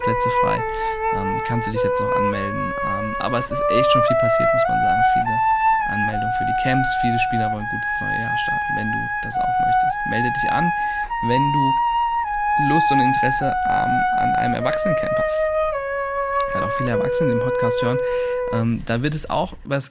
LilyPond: \new Staff \with { instrumentName = "flute" } { \time 4/4 \tempo 4 = 103 b'4 a'2 b'4 | cis''2 d''4 e''4 | fis''4 a''4 gis''8 fis''4.~ | fis''4 gis''2. |
fis''4 gis''2 ais''4~ | ais''4 gis''2 fis''4~ | fis''4 dis''2 cis''4~ | cis''4 b'2. | }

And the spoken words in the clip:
Plätze frei. Ähm, kannst du dich jetzt noch anmelden. Ähm, aber es ist echt schon viel passiert, muss man sagen. Viele Anmeldungen für die Camps. Viele Spieler wollen gut ins neue Jahr starten, wenn du das auch möchtest. Melde dich an, wenn du Lust und Interesse ähm, an einem Erwachsenencamp hast. Ich werde auch viele Erwachsene den Podcast hören. Ähm, da wird es auch was